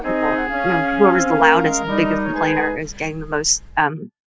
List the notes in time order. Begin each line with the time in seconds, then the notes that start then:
0.00 C4 D#4 G#4 D#5
0.36 F#5
0.46 C#4 F5
1.15 C4
1.37 A#3 A#4
1.63 G#3
1.86 G3 D#4 D#5
2.23 C#5
2.30 G#3 G#4 B4